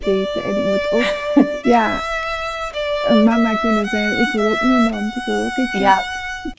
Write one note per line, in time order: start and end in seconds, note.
0.02 1.63 D5
1.63 2.72 E5
2.73 3.28 D5
3.31 3.84 E5
3.84 4.37 F#5
4.37 4.92 E5
4.92 6.54 F#5